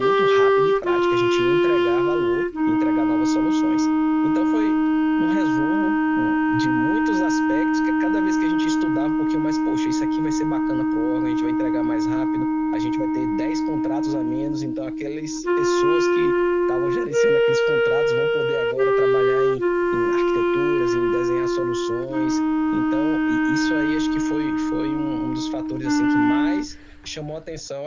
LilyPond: \new Staff \with { instrumentName = "clarinet" } { \time 4/4 \tempo 4 = 72 g'4 f'2 dis'4~ | dis'1~ | dis'1~ | dis'1~ |
dis'2~ dis'8 f'4.~ | f'8 ais'2 g'4 f'8~ | f'2~ f'8 dis'4.~ | dis'2. d'4 | }